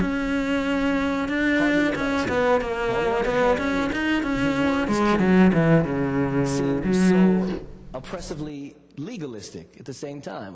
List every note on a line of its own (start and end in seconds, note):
0.00 1.28 C#4
1.28 1.93 D4
1.95 2.27 C#4
2.28 2.60 B3
2.60 3.24 A#3
3.24 3.57 B3
3.58 3.90 C#4
3.92 4.23 D#4
4.23 4.87 C#4
4.87 5.19 G#3
5.19 5.51 F#3
5.53 5.84 E3
5.84 6.82 C#3
6.83 7.48 F#3